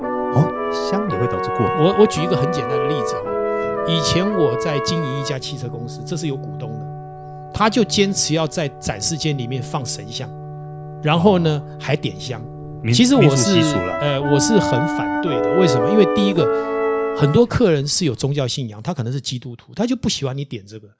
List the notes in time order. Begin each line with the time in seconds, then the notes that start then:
0.00 B3 D4 F#4 D5
0.54 E4 G#4
1.07 F#3 F#4 A#4 C#5
2.14 B3 B4 D5
2.66 A3
3.22 G#3 E4 E5
3.76 D5
4.29 A3 A4 C#5
5.36 D3 F#4 D5
13.12 C#4 E4 E5
14.19 D4 F#5
15.26 B3 G#4 E5
15.79 D5
16.33 A3 C#4 A4 E5